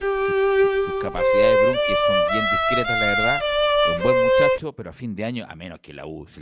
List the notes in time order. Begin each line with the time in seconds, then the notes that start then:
0.00 G4
1.17 C5
1.73 D5
2.28 E5
2.84 F5
3.40 D5
3.99 C5